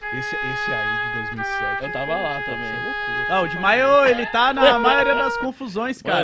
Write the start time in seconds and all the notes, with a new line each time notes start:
0.01 G#4
1.36 G4
1.82 G#4
4.56 A#4